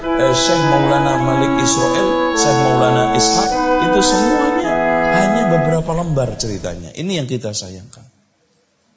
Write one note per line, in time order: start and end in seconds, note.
0.00 0.58 E4
0.00 3.50 E4
0.00 1.18 B4
0.00 2.32 G#5
0.61 1.18 D#4
1.18 1.74 C#4
1.18 3.49 C#5
1.74 2.32 B3
2.32 3.47 A3
2.32 4.63 F#5
3.49 4.62 B3
3.49 4.65 D#4
3.49 4.08 B4
4.09 4.62 A4
4.62 5.78 E3
4.62 5.81 B3
4.62 5.78 G#4
4.62 5.78 E5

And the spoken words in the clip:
eh, Syekh Maulana Malik Israel Syekh Maulana Ishaq itu semuanya hanya beberapa lembar ceritanya ini yang kita sayangkan